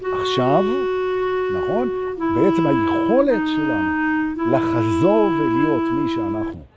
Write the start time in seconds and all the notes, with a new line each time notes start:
0.00 F#4
2.17 E4
3.26 D#4
4.35 E4